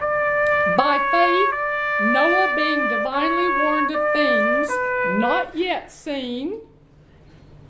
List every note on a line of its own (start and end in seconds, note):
0.00 0.77 D5
0.77 1.51 C#5
1.51 3.09 D5
3.12 3.91 C#5
3.93 4.68 D5
4.68 5.47 B4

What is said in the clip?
By faith, Noah, being divinely warned of things not yet seen,